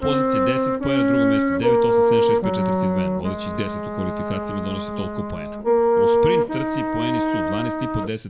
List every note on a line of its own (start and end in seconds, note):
0.00 0.79 C4
0.79 1.60 C#4
1.61 2.41 A#3
2.41 3.21 F#3
3.21 5.64 G#3
5.64 6.45 A#3
6.48 8.08 D#4